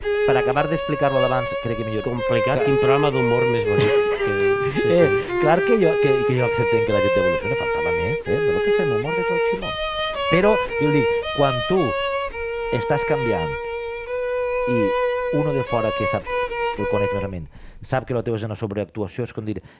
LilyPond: \new Staff \with { instrumentName = "violin" } { \time 4/4 \tempo 4 = 111 gis'4 cis''2. | c''8. gis'4 ais'4 gis'4 g'16~ | g'8. gis'8 g'8 f'8 g'8 gis'4 ais'16~ | ais'8. c''4 ais'4. gis'8.~ |
gis'8. ais'4 dis''4 cis''8 b'8 ais'16~ | ais'8. dis''4 cis''4 ais'4~ ais'16~ | ais'2 b'2~ | b'4 cis''4 b'8 ais'8 b'4 | }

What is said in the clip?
per acabar d'explicar-lo d'abans, crec que millor... Complicat, Clar, quin programa d'humor més bonic. Que, sí, eh, sí. clar que jo, que, que jo acceptem que la gent evolucioni, faltava més, eh? Nosaltres fem humor de tot, Ximó. Però, jo el dic, quan tu estàs canviant i uno de fora que sap que el coneix més o menys, sap que el teu és una sobreactuació, és com dir,